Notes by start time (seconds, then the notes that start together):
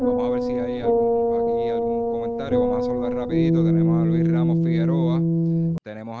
0.00 B3
0.83 A#3
2.50 B3
3.29 E3